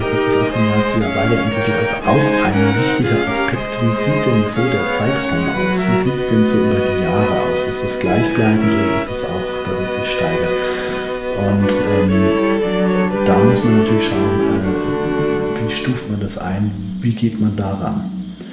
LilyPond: <<
  \new Staff \with { instrumentName = "violin" } { \time 4/4 \tempo 4 = 119 dis''2 f''4 g''4 | gis''4 fis''4 f''4 dis''4~ | dis''4 f''4 fis''4. e''8 | dis''1 |
gis''4 e''4 dis''2~ | dis''2. b'4 | cis''4 d''8 cis''8 b'4 a'4 | g'4 fis'2. | }
  \new Staff \with { instrumentName = "violin" } { \time 4/4 ais'4 c''4 cis''2 | c''4 ais'4 gis'8 ais'8 c''4~ | c''4 cis''2 b'8 ais'8 | b'1~ |
b'4 ais'4 b'2~ | b'2. fis'8 gis'8 | a'2 g'4 fis'8 e'8~ | e'4 d'2. | }
  \new Staff \with { instrumentName = "viola" } { \time 4/4 g'4 gis'2 ais'4 | dis'4 cis'8 dis'8 f'8 g'8 gis'4~ | gis'2 cis'4 fis'4~ | fis'1 |
e'2 fis'2~ | fis'2. d'4 | e'4 d'2.~ | d'8 cis'8 a2. | }
  \new Staff \with { instrumentName = "cello" } { \time 4/4 dis'4 gis4 cis'4 ais4 | gis4 ais8 c'8 cis'4 gis4~ | gis4 cis'8 b8 ais8 gis8 fis4 | b1 |
e'8 dis'8 cis'4 b2~ | b1 | a8 g8 fis4 g4 a4 | a,4 d2. | }
>>